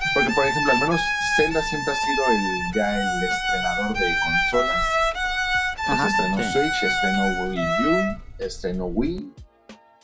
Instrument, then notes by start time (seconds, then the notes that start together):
violin
0.00 G5
0.28 A5
0.91 G#5
1.50 A5
2.73 F#5
3.94 G5
4.53 E5
5.14 F#5
5.77 A5
6.36 F#5
7.55 E5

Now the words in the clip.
Porque, por ejemplo, al menos Zelda siempre ha sido el ya el estrenador de consolas. Pues Ajá, estrenó sí. Switch, estrenó Wii U, estrenó Wii.